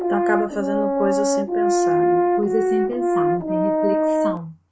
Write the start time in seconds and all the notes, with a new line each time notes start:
0.00 F4
0.50 C#4
1.47 F4
2.42 F#4
2.91 F4
3.40 D#4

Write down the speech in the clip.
Então acaba fazendo coisas sem pensar, né? Coisas sem pensar, não tem reflexão.